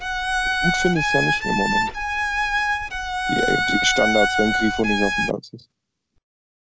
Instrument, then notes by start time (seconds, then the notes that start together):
violin
0.00 F#5
0.95 G#5
1.41 A5
1.94 G#5
2.90 F#5
4.83 G#5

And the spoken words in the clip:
gut finde ich es ja nicht im Moment. Die, die Standards, wenn Grifo nicht auf dem Platz ist.